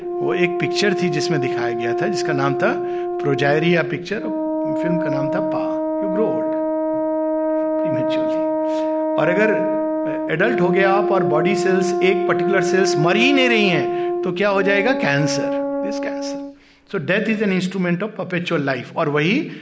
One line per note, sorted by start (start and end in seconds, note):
0.00 4.13 F4
4.13 10.34 D#4
10.34 14.48 F4
14.48 16.55 C#4